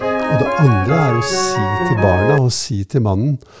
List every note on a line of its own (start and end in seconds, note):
0.00 0.43 C4
0.00 0.19 G#4
0.00 0.44 D#5
0.00 0.88 G#5
0.19 0.41 D#4
0.43 0.87 C#4
0.43 0.65 F4
0.43 2.18 C#5
0.65 0.87 F#4
0.88 1.28 C#3
0.88 1.31 G#4
0.88 1.08 F5
1.08 1.52 C#5
1.28 1.72 F#3
1.28 1.96 F#4
1.54 1.96 A#5
1.78 1.99 F3
1.96 2.17 F#3
1.96 2.38 D#4
1.96 2.38 G#5
2.17 2.38 G#3
2.17 2.38 C5